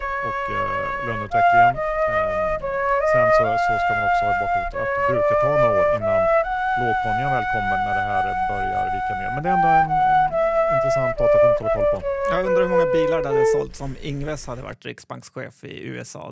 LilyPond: \new Staff \with { instrumentName = "flute" } { \time 4/4 \tempo 4 = 140 cis''2. f''4 | dis''2 cis''4 dis''4 | f''2. cis''4 | d''2 e''4 fis''4~ |
fis''1~ | fis''2 g''4 fis''4 | e''2 d''4 e''8 d''8 | cis''4 b'2 a'4 | }